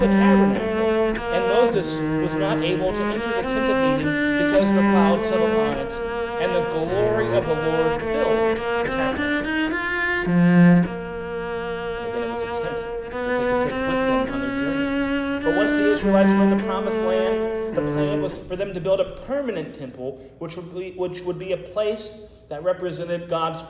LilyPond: \new Staff \with { instrumentName = "cello" } { \time 4/4 \tempo 4 = 105 g4 a4 ais4 dis4~ | dis4 gis8 ais8 c'4 d'4 | g4 a4 ais2 | ais,4 ais4 a4 ais8 c'8 |
d'8 dis'8 f'4 f4 ais4~ | ais2. b4 | c'4 cis'2 d'4 | g4 a2 d4 | }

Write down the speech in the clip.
the tabernacle. And Moses was not able to enter the tent of meeting because the cloud settled on it, and the glory of the Lord filled the tabernacle. And again, it was a tent that they could take with them on their journey. But once the Israelites were in the promised land, the plan was for them to build a permanent temple, which would be, which would be a place that represented God's